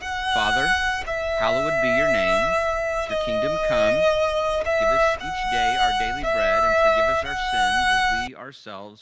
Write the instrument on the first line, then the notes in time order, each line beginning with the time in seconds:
violin
0.00 F#5
1.06 E5
3.08 D#5
4.65 E5
5.20 F#5
6.23 E5
7.25 F#5